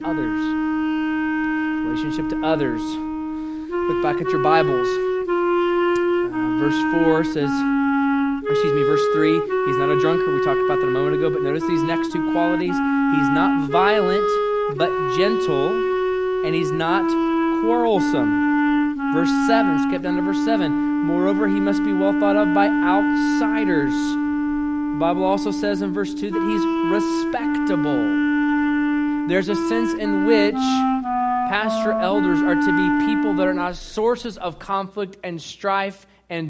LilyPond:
\new Staff \with { instrumentName = "clarinet" } { \time 4/4 \tempo 4 = 57 dis'2.~ dis'8 f'8 | fis'4 f'4 dis'4 cis'4 | gis'4 fis'2 e'8 dis'8 | cis'4 gis'4 fis'2 |
e'4 d'4 cis'4 d'4~ | d'1~ | d'4 e'4 d'2 | e'8 d'8 c'8 b8 a8 d'4. | }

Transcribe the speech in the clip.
others. Relationship to others. Look back at your Bibles. Uh, verse 4 says, excuse me, verse 3, he's not a drunkard. We talked about that a moment ago, but notice these next two qualities. He's not violent, but gentle, and he's not quarrelsome. Verse 7, skip down to verse 7. Moreover, he must be well thought of by outsiders the Bible also says in verse 2 that he's respectable. There's a sense in which pastor elders are to be people that are not sources of conflict and strife and